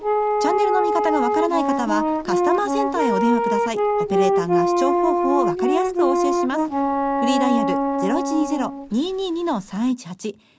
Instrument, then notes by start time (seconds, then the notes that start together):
saxophone
0.00 G#4
1.48 C#4
1.85 D#4
2.23 F4
2.61 C#4
2.95 A#4
3.72 G#4
4.05 G4
4.43 F4
5.54 F#4
5.91 F4
6.49 D#4
6.67 C#4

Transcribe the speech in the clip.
チャンネルの見方がわからない方はカスタマーセンターへお電話ください。オペレーターが視聴方法をわかりやすくお教えします。フリーダイヤル0120-222-318